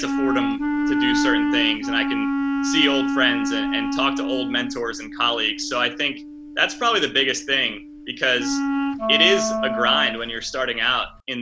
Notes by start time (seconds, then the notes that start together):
0.00 C#4
0.58 D4
1.79 C#4
4.79 D4
8.37 C#4
8.97 A3